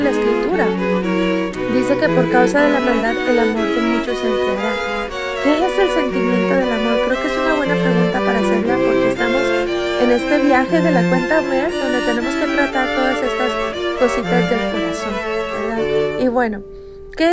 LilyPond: <<
  \new Staff \with { instrumentName = "violin" } { \time 4/4 \tempo 4 = 118 gis'4 a'8 b'8 cis''4 b'4~ | b'4 e''4 fis''4 e''4 | dis''4 f''4 fis''8 e''8 d''4 | cis''4 d''4 e''4 d''4~ |
d''4 c''4 f''4 g''4~ | g''4 a''2 ais''4 | a''8 g''8 f''4 e''4 d''8 e''8 | f''4 e''2 d''4 | }
  \new Staff \with { instrumentName = "violin" } { \time 4/4 dis'8 f'8 fis'8 gis'8 ais'4 fis'4 | gis'8 a'8 b'4 fis'8 a'8 gis'8 ais'8 | b'2 cis''4 b'4 | ais'4 b'4 c''2 |
b'4 g'4 c''4 d''4 | c''2. d''4 | e''4 d''4 cis''4 d''8 cis''8 | d''4. cis''16 b'16 cis''4 a'4 | }
  \new Staff \with { instrumentName = "viola" } { \time 4/4 b4 cis'8. d'16 e'4 dis'4 | e'4 b8 cis'8 dis'4 e'4 | fis'4 gis'4 fis'2~ | fis'2 g'4 a'4 |
g'8 f'8 e'4 f'2 | e'4 f'2. | e'4 a'4.~ a'16 g'16 f'8 g'8 | a'8 ais'8 e'8 a'4 g'8 fis'4 | }
  \new Staff \with { instrumentName = "cello" } { \time 4/4 gis4 fis2 b,4 | e8 fis8 gis8 a8 b4 cis'4 | b4 ais8 gis8 ais4 b4 | fis4 b4 c'4 f4 |
g4 c4 a4 ais4 | c'4 f4 f'8 e'8 d'4 | cis'4 d'4 a4 ais4 | f8 g8 a2 d4 | }
>>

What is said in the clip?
la escritura? Dice que por causa de la maldad el amor de muchos se enfriará. ¿Qué es el sentimiento del amor? Creo que es una buena pregunta para hacerla porque estamos en este viaje de la cuenta ver donde tenemos que tratar todas estas cositas del corazón, ¿verdad? Y bueno, ¿qué